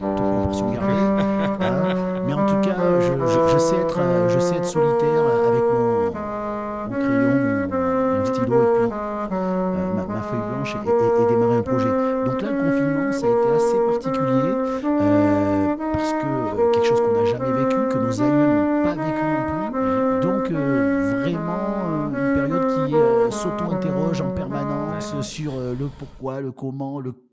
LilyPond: \new Staff \with { instrumentName = "bassoon" } { \time 4/4 \tempo 4 = 76 g,4 g4 fis4 g8 f8 | e4 f4 ais4.~ ais16 gis16~ | gis8. cis'4 c'4 ais8 gis8 fis16~ | fis8. gis4 ais4 c'4 cis'16~ |
cis'8. ais4 c'4 d'4~ d'16 | dis'4 ais4 c'4 d'4 | dis'4 c'4 cis'4 gis4 | cis'8 c'8 ais8 gis8 fis4 gis4 | }